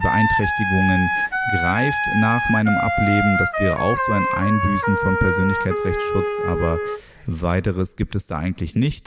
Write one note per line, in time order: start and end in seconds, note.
0.00 0.41 A5
0.41 1.29 G#5
1.30 1.74 F#5
1.74 2.62 G#5
2.64 3.52 F5
3.52 3.74 D#5
3.76 3.96 C#5
3.96 4.40 C5
4.40 4.82 C#5
4.82 5.69 A#4
5.69 7.02 G#4